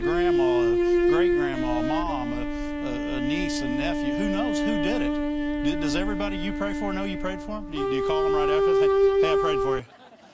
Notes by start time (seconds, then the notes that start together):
0.00 F4
1.52 D#4
2.06 D4
7.75 G4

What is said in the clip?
grandma, a great grandma, a mom, a, a, niece, a nephew. Who knows who did it? Did, does everybody you pray for know you prayed for them? Do you, do you call them right after? Hey, hey, I prayed for you.